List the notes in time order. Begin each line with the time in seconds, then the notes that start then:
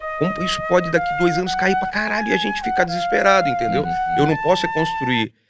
0.00 D#5
0.94 F5
1.44 F#5
1.92 G#5
2.61 F#5
2.87 F5
3.82 F#5
4.29 A5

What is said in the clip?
como isso pode daqui dois anos cair pra caralho e a gente ficar desesperado, entendeu? Uhum, uhum. Eu não posso é construir